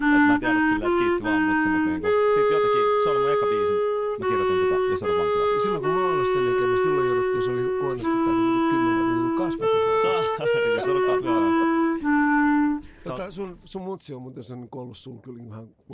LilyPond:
\new Staff \with { instrumentName = "clarinet" } { \time 4/4 \tempo 4 = 150 d'4 dis'4 f'4 dis'4~ | dis'4 gis'2.~ | gis'2~ gis'8 fis'4.~ | fis'8 gis'2 fis'4.~ |
fis'1 | e'1 | a'2 ais'4 fis'4 | e'2 d'2 | }